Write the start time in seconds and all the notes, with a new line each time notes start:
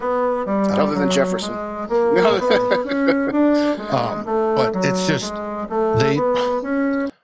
0.00 B3
0.45 G3
0.94 F#3
1.40 G#3
1.88 A#3
2.38 B3
2.84 C#4
3.31 D4
3.77 G#3
4.25 A3
4.73 F#3
5.20 G#3
5.69 A3
6.14 B3
6.62 C#4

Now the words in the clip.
other than Jefferson. No, Um, but it's just they